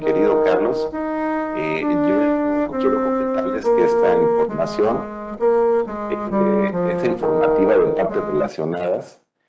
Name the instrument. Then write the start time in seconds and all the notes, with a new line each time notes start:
bassoon
0.00 D#3
0.91 D#4
1.80 D4
2.70 C4
3.63 A#3
4.47 G#3
5.39 A#3
5.86 G#3
6.30 G3
6.71 F3
7.20 D#3
8.08 G#3